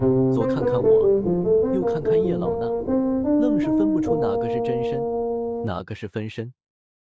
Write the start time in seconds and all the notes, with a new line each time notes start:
0.00 C3
0.39 C4
0.61 B3
0.83 A3
1.01 G3
1.24 F3
1.44 A3
1.62 C4
1.82 A#3
2.04 A3
2.23 F3
2.44 A#3
2.87 C4
3.23 D4
3.62 D#4
4.06 A#3